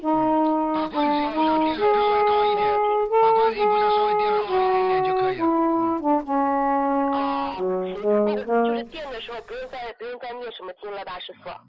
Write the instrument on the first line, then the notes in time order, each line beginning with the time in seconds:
saxophone
0.00 D#4
0.91 D4
1.32 D#4
1.77 G#4
3.08 A4
3.55 G#4
4.45 F#4
5.35 E4
6.00 D4
6.23 C#4
7.54 F#3
7.99 G#3
8.44 A#3